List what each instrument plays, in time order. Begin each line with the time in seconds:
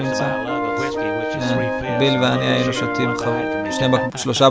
0.00 tuba C4, trombone D#4, horn C5, trumpet G#5
0.45 tuba D4, trombone F4, horn A#4, trumpet F5
0.94 tuba D#4, trombone D#4, trumpet G5
1.39 tuba C4, horn C5, trumpet G#5
1.81 tuba B3, trombone D4, horn D5, trumpet G5
2.06 trumpet F5
2.30 tuba C4, trombone G4, horn C5, trumpet D#5
2.74 tuba D4, trombone F4, horn A#4, trumpet F5
3.21 tuba D#4, trombone D#4, trumpet G5
3.64 tuba C4, horn C5, trumpet A5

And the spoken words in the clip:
נמצא? כן. ביל ואני היינו שותים שלושה